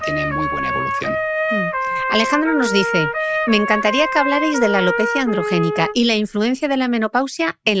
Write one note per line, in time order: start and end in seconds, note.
0.00 0.30 D#5
0.30 1.01 C#5
1.03 1.72 D#5
1.72 2.43 C5
2.45 3.13 A#4
3.13 3.47 D#5
3.47 3.83 C#5
3.84 4.53 C5
4.53 5.24 A#4
5.26 5.96 G#4